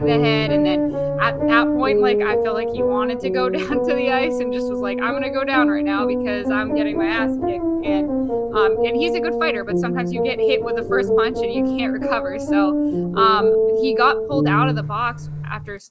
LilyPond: \new Staff \with { instrumentName = "tuba" } { \time 4/4 \tempo 4 = 130 d4 d'4 cis'4 d'4 | gis4 ais4 b4 fis4 | b2. cis'4 | d'4 b4 c'8 d'8 e'8 c'8 |
f'8 e'8 d'8 c'8 ais8 a8 ais4~ | ais4 f4 ais8 a8 ais8 g8 | a8 ais8 c'4 cis'4 d'4 | f8 g8 a2 d4 | }